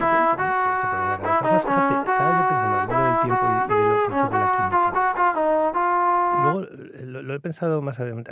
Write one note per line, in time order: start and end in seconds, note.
0.00 0.38 E4
0.38 1.20 F#4
1.24 1.43 E4
1.43 1.64 D#4
1.66 2.06 C#4
2.06 2.88 F#4
2.90 3.29 E4
3.29 3.69 F#4
3.69 4.10 G#4
4.10 4.31 C#4
4.32 4.71 F#4
4.71 4.92 F4
4.94 5.15 F#4
5.16 5.34 F4
5.34 5.73 D#4
5.73 6.56 F4